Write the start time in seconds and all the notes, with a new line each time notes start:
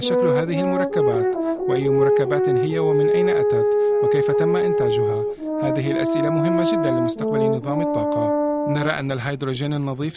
0.00 B3
0.46 C#4
0.90 G#4
1.12 F#4
1.34 E4
1.59 F#4
1.81 G#4
2.24 F#4
2.68 G#4
5.37 D#4
5.82 E4
7.15 A3
7.60 D4